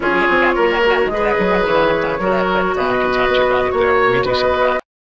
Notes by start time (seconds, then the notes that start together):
0.00 C#4 F4 G#4 C#5
0.28 C4
0.55 A#3 A#4
0.86 F#4
1.05 G#3 G#4 D#5
1.13 B4
1.38 F#3
1.65 E3 C#5
2.19 F#3 F#4 A#4
2.75 B2 B4 D#5
3.28 B3
3.70 A#3 C#5
4.24 B3 B4 D#5